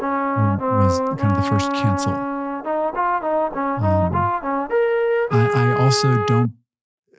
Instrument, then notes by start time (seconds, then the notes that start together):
trombone
0.00 C#4
0.58 C4
1.17 C#4
2.64 D#4
2.95 F4
3.21 D#4
3.54 C#4
3.81 D#4
4.13 F4
4.41 C#4
4.70 A#4
5.30 G#4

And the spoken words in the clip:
uh, was kind of the first cancel. Um, I, I also don't.